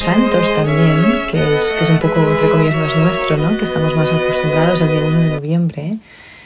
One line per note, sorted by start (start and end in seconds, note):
0.00 0.66 G#3
0.00 1.34 G#4
0.00 0.64 C5
0.00 0.67 D#5
0.64 1.33 C#4
0.64 1.32 C#5
0.64 1.34 E5
1.34 1.68 B3
1.34 2.01 A4
1.34 1.99 D#5
1.34 2.01 F#5
1.68 2.02 A3
1.99 2.71 G#3
1.99 2.68 G#4
1.99 2.67 B4
1.99 3.37 E5
2.69 3.38 A#3
2.69 5.39 F#4
2.69 3.37 C#5
3.37 5.39 B3
3.37 5.39 B4
3.37 5.39 D#5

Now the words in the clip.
Santos también, que es, que es un poco, entre comillas, más nuestro, ¿no? Que estamos más acostumbrados al día 1 de noviembre.